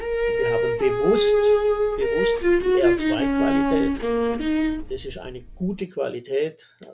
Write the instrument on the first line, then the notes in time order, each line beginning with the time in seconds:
viola
0.00 A#4
0.79 G#4
2.01 A#4
2.41 F4
2.61 F#4
2.81 F4
2.99 D#4
3.17 C#4
4.02 A#3
4.39 D#4